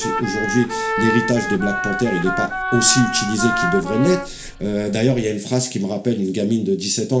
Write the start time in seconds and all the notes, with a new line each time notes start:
0.00 A4
0.22 G#4
0.68 A4
1.34 G#4
1.59 F#4
2.04 G#4
2.24 F4
2.49 F#4
3.36 F4
3.83 C#4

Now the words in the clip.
aujourd'hui, l'héritage des Black Panthers, il n'est pas aussi utilisé qu'il devrait l'être. Euh, D'ailleurs, il y a une phrase qui me rappelle une gamine de 17 ans